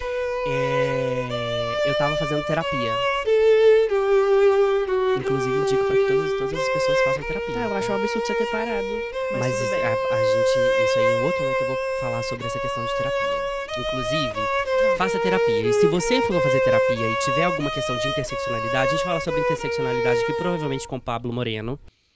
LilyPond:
\new Staff \with { instrumentName = "violin" } { \time 4/4 \tempo 4 = 92 b'2 d''2 | cis''4 a'4 g'4. fis'8 | g'2 c''4 ais'4~ | ais'2 c''2~ |
c''2. cis''4~ | cis''4 dis''4 cis''8 c''8 ais'4 | gis'8 ais'8 c''4 cis''4 dis''4 | cis''4. b'8 ais'2 | }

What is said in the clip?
É, Eu tava fazendo terapia. Inclusive, indico pra que todas, todas as pessoas façam terapia. Tá, eu acho um tá? absurdo você ter parado. Mas, Mas isso- a, a gente, isso aí, em outro momento, eu vou falar sobre essa questão de terapia. Inclusive, Tá. faça terapia. E se você for fazer terapia e tiver alguma questão de interseccionalidade, a gente fala sobre interseccionalidade aqui, provavelmente com o Pablo Moreno,